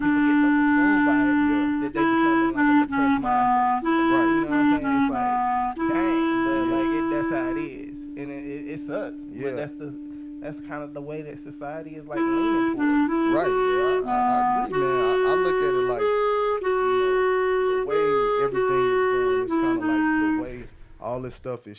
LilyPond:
\new Staff \with { instrumentName = "clarinet" } { \time 4/4 \tempo 4 = 94 d'2. e'4 | d'8 cis'8 b4 e'4 d'8 cis'8 | b4 e'2. | d'1~ |
d'2. e'4 | d'8 e'8 fis'4 b4 fis'4~ | fis'4 gis'4 fis'2 | gis'4 fis'4. e'8 dis'4 | }